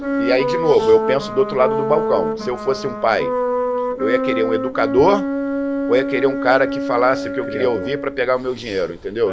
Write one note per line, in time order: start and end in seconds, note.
0.00 0.37 C#4
0.37 0.76 B3
0.76 1.16 A3
1.18 1.56 G#3
1.56 2.35 A3
2.38 3.17 G#3
3.17 3.96 B3
3.96 4.72 C4
4.72 8.28 C#4